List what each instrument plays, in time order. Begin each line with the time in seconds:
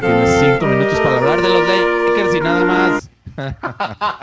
0.00 bassoon F3, clarinet C4, violin A4, trumpet F5
0.60 bassoon G3, clarinet G4, violin A#4, trumpet D#5
0.91 bassoon A3
1.19 bassoon A#3, clarinet F4, trumpet D5
2.40 clarinet D4, violin F4, trumpet A#4
2.69 bassoon G#3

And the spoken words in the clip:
tienes cinco minutos para hablar de los Lakers y nada más.